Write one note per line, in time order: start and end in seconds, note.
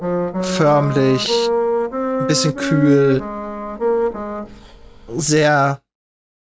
0.00 0.32 F3
0.32 0.64 F#3
0.64 1.26 G#3
1.26 1.89 A#3
1.90 2.53 C4
2.54 3.17 C#4
3.18 3.78 G#3
3.78 4.10 A#3
4.13 4.44 G#3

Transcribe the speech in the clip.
förmlich, ein bisschen kühl, sehr